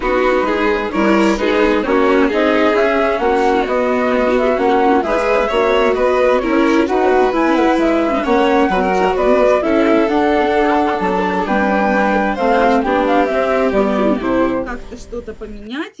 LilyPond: <<
  \new Staff \with { instrumentName = "flute" } { \time 4/4 \tempo 4 = 131 b'2 cis''4 b'4 | cis''4 dis''4 e''4 fis''4 | dis''4. e''8 fis''4 e''4~ | e''4 dis''4 cis''4 fis''4 |
gis''8 fis''8 e''4 fis''2 | d''4 e''4 fis''2 | a''4 g''2 f''4 | g''8 f''8 e''4 d''4 c''4 | }
  \new Staff \with { instrumentName = "violin" } { \time 4/4 fis'4 gis'4 ais'4 gis'4 | fis'4 gis'2 fis'4~ | fis'2. b'4 | cis''4 b'4 ais'4 b'4~ |
b'2 cis''4 b'16 ais'8. | b'4 a'2.~ | a'4 b'2 c''4 | g'1 | }
  \new Staff \with { instrumentName = "viola" } { \time 4/4 dis'2 e'4 dis'4 | cis'4 dis'4 cis'2 | b2 cis'4 gis'4 | fis'2 e'4 fis'4 |
e'4.~ e'16 dis'16 cis'4 fis'4~ | fis'4 e'4 d'2~ | d'2. c'4 | d'4 c'4 b4 e'4 | }
  \new Staff \with { instrumentName = "bassoon" } { \time 4/4 b4 gis4 g4 gis4 | ais4 c'4 cis'4 ais4 | b2 ais4 gis4 | ais4 b4 cis'4 dis'4 |
e'4 gis4 ais4 fis4 | b4 cis'4 d'2 | fis4 g2 a4 | b4 c'4 g4 c4 | }
>>